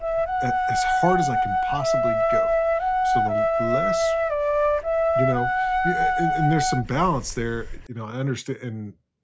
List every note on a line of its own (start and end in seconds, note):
0.00 0.25 E5
0.26 1.78 F#5
1.78 2.79 E5
2.79 3.28 F#5
3.28 4.29 E5
4.29 4.80 D5
4.83 5.33 E5
5.33 6.86 F#5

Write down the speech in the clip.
as hard as I can possibly go. So the less, you know, and, and there's some balance there. You know, I understand, and